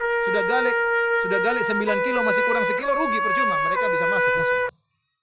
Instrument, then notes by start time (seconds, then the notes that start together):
trumpet
0.00 A#4
1.86 B4
2.81 C#5
3.75 B4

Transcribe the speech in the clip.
Sudah gali sudah gali 9 kilo masih kurang sekilo rugi percuma. Mereka bisa masuk musuh.